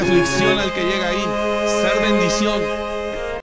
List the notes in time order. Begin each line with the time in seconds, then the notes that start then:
0.00 C#3 F4 C#5 G#5
0.31 F#4
0.57 G#3 G#4 C5 D#5
3.14 A#3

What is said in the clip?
aflicción al que llega ahí, ser bendición,